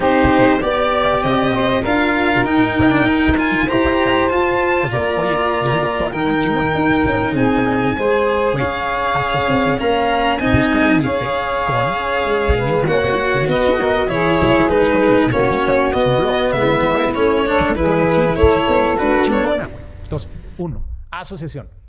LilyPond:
<<
  \new Staff \with { instrumentName = "violin" } { \time 4/4 \tempo 4 = 98 c''4 d''4 dis''4 f''4 | g''4. gis''8 ais''4 a''4 | ais''2 g''2 | gis''2 f''2 |
ais''4 gis''4 f''2~ | f''4 fis''4 dis''4 cis''4 | b'4 cis''4 dis''4 e''4 | cis''4 b'4 cis''4 b'8 cis''16 d''16 | }
  \new Staff \with { instrumentName = "saxophone" } { \time 4/4 g'4 d''4. c''8 ais'4~ | ais'2 c''2 | d''2 ais'2 | gis'4 c''4 cis''2 |
f''4 dis''4 cis''2~ | cis''8 b'8 cis''4 b'8 ais'8 gis'4~ | gis'4 fis'2 e'4~ | e'8 a'8 gis'4 a'2 | }
  \new Staff \with { instrumentName = "cello" } { \time 4/4 dis'4 g'2 f'4 | dis'8. d'16 dis'8 f'8 g'4 f'4~ | f'2 dis'2~ | dis'4 gis'2. |
cis'4 dis'4 gis'2~ | gis'4 fis'2 e'4 | dis'4 cis'4 b2 | cis'8 d'8 e'2 fis'8 d'8 | }
  \new Staff \with { instrumentName = "tuba" } { \time 4/4 c'4 b4 c'4 d'4 | dis'2 e'4 f'4 | ais2 dis4 dis'8 cis'8 | c'4 gis4 cis'4. c'8 |
ais4 c'4 cis'2 | gis4 ais4 b4 e8 fis8 | gis4 ais4 b4 gis4 | a4 e4 a8 b8 d'8 b8 | }
>>